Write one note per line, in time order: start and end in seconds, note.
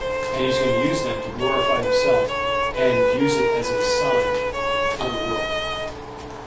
0.00 1.36 C5
1.39 1.82 C#5
1.82 2.27 B4
2.28 2.73 C#5
2.74 3.18 B4
3.18 3.62 A#4
3.62 4.52 B4
4.52 4.97 C#5
4.99 5.89 D#5